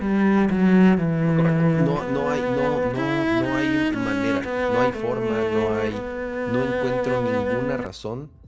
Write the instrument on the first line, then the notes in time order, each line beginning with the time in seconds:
cello
0.00 G3
0.50 F#3
0.97 E3
1.99 B3
2.95 E4
3.44 D#4
3.93 C#4
4.44 B3
4.93 A3
5.92 B3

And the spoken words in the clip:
Correcto. No, no hay, no, no, no hay manera, no hay forma, no hay, no encuentro ninguna razón